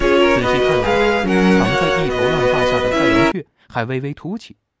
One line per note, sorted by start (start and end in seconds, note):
0.00 0.41 C#4
0.00 0.38 F4
0.00 0.20 G#4
0.00 0.41 C#5
0.20 0.40 A#4
0.41 0.62 B3
0.41 0.82 F#4
0.41 1.26 B4
0.41 0.83 D#5
0.62 0.83 A#3
0.82 1.23 G#3
0.82 1.23 G#4
0.82 1.27 F5
1.23 1.64 F#3
1.23 1.65 C#4
1.23 1.63 A#4
1.23 2.09 F#5
1.63 2.06 A#3
1.63 2.92 F#4
1.63 2.05 C#5
2.06 2.89 B3
2.06 3.12 B4
2.06 2.91 D#5
2.91 3.32 C#4
2.91 3.32 E4
2.91 3.32 E5
3.12 3.32 A#4